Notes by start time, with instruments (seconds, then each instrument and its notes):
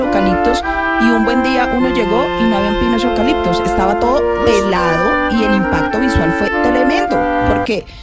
0.00 bassoon D4, clarinet F4, oboe B4, flute F5
0.31 oboe A4
0.61 clarinet E4, bassoon E4, oboe G4, flute G5
1.23 bassoon C4, oboe C5
1.77 bassoon F3, clarinet F4, flute A5
2.98 bassoon A3, flute F5
4.13 bassoon A#3, oboe A#4, flute D5
4.73 bassoon B3, oboe D5, flute G5
5.04 clarinet D4
5.31 bassoon C4, clarinet D#4, oboe C5
5.62 clarinet D4, oboe A#4
5.89 bassoon C#4, clarinet E4, oboe A4
6.48 bassoon D4, clarinet F4, flute F5
7.08 bassoon B3, clarinet D4, oboe G4